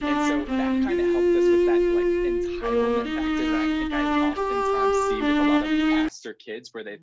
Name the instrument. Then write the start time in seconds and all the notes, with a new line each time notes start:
viola
0.01 D4
0.47 C4
0.88 F4
2.61 A#3
3.05 D#4
3.90 D4
4.36 G4
5.20 D4
5.63 D#4